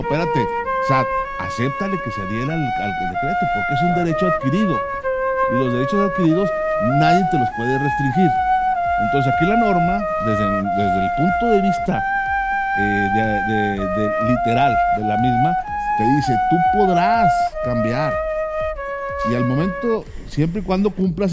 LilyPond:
\new Staff \with { instrumentName = "flute" } { \time 4/4 \tempo 4 = 96 ais'4 c''4 cis''2 | fis''4 f''4. dis''8 cis''4 | c''4 cis''4 dis''4 f''8 fis''8 | gis''4 fis''4 f''2 |
dis''4 f''2 g''4~ | g''2 dis''4 f''4 | fis''4 gis''4 fis''4 f''4 | dis''2 cis''2 | }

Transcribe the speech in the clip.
espérate, SAT, acéptale que se adhiera al, al decreto, porque es un Claro. derecho adquirido. Y los derechos adquiridos nadie te los puede restringir. Entonces aquí la norma, desde, desde el punto de vista eh, de, de- de literal de la misma, te dice, tú podrás cambiar. Y al momento, siempre y cuando cumplas